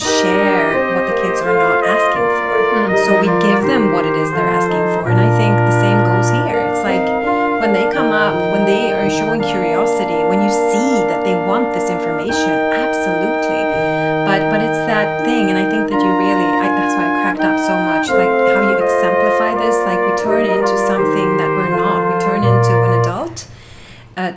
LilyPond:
<<
  \new Staff \with { instrumentName = "trumpet" } { \time 4/4 \tempo 4 = 83 dis''2 f''8 dis''8 d''4 | dis''8 d''8 c''2 ais'4~ | ais'4 f''2 g''4~ | g''4 f''2.~ |
f''4 g''2.~ | g''2 ais''4 gis''4 | g''4 f''4 dis''4 d''4 | dis''8 d''8 c''2 d''4 | }
  \new Staff \with { instrumentName = "horn" } { \time 4/4 ais'4 c''2 ais'4~ | ais'2 a'4 f'4~ | f'4 ais'2.~ | ais'1~ |
ais'1~ | ais'1~ | ais'4 c''2 ais'4~ | ais'2 a'4 ais'4 | }
  \new Staff \with { instrumentName = "trombone" } { \time 4/4 g'2 f'2 | dis'8 f'8 g'4 f'8 dis'8 d'4~ | d'4. dis'8 f'8 d'8 dis'4~ | dis'4 d'2.~ |
d'4 dis'2.~ | dis'2 f'2 | dis'4 c'4 f'2 | dis'8 f'8 g'4 f'2 | }
  \new Staff \with { instrumentName = "tuba" } { \time 4/4 dis'8 d'8 c'8 ais8 a4 ais8 a8 | g8 f8 dis4 f4 ais,4~ | ais,4 ais8 c'8 d'8 ais8 dis8 f8 | g8 dis8 ais2.~ |
ais4 dis'2 dis4~ | dis4 dis'4 d'2 | dis'4 a2 ais4 | g4 dis4 f4 ais,4 | }
>>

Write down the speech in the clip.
share what the kids are not asking for. So we mm-hmm. give them what it is they're asking for, and I think the same goes here. It's like. When they come up, when they are showing curiosity, when you see that they want this information, absolutely but but it's that thing and i think that you really I, that's why i cracked up so much like how you exemplify this like we turn into something that we're not we turn into an adult a